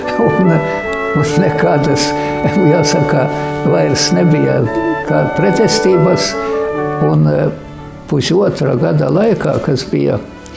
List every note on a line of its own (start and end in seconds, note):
0.00 0.21 B3
0.00 0.84 D4
0.00 0.44 F#4
0.00 0.44 D5
0.22 0.40 A3
0.40 0.81 G3
0.40 0.84 B4
0.40 1.27 E5
0.81 1.23 A3
0.81 1.28 C#4
0.81 5.45 A4
1.25 4.19 D3
1.25 4.63 D4
1.25 4.63 F#5
4.21 4.63 D4
4.63 5.06 C#4
4.63 5.03 E4
4.63 5.06 A5
5.03 6.28 D4
5.03 5.27 D4
5.03 5.91 F#5
5.28 5.47 C#4
5.46 5.68 B3
5.46 6.30 B4
5.69 5.90 A3
5.90 6.31 G3
5.90 6.51 E5
6.28 6.71 A3
6.28 6.70 C#4
6.28 7.14 A4
6.51 7.14 D5
6.71 7.13 D3
6.71 7.18 F#4